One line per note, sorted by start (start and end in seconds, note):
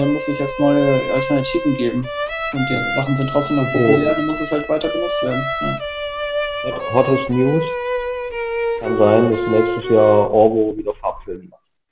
0.00 2.02 C5
2.03 2.28 D5
2.28 2.53 E5
2.55 3.05 F5
3.05 4.81 E5
4.82 5.30 D5
5.30 5.79 E5
5.79 6.79 D5
6.79 7.30 C#5
7.32 8.30 B4
8.30 8.80 A#4
8.84 9.32 F#4
9.32 9.82 F4
9.83 10.33 F#4